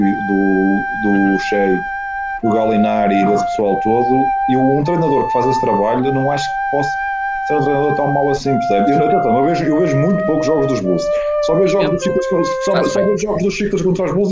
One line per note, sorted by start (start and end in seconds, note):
0.00 2.40 G5
2.41 3.61 F5
3.62 4.82 G5
4.82 5.99 A5
5.99 8.39 G5
8.44 9.61 F5
9.61 10.81 D#5
10.82 12.00 D5
12.00 13.20 C5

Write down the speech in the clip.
do, do Uhum. Shea, do Galinari e desse pessoal todo, eu, um treinador que faz esse trabalho, eu não acho que possa ser um treinador tão mau assim, percebe? Eu, atenção, eu, vejo, eu vejo muito poucos jogos dos Bulls. Só vejo jogos dos Chicago, só, Faz só vejo jogos dos Chicago contra os Bulls